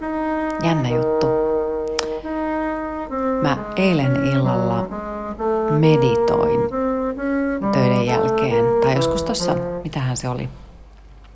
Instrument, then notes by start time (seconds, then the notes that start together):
bassoon
0.00 D#4
0.87 D#3
2.22 D#4
3.09 C4
3.54 G#3
4.00 C#4
4.43 F#3
4.89 G#3
5.38 A3
5.80 A#3
6.70 C4
7.15 C#4
7.60 G3
8.06 A3
8.49 A#3
8.91 E3
9.38 F3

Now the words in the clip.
Jännä juttu. Mä eilen illalla meditoin töiden jälkeen, tai joskus tuossa, mitähän se oli,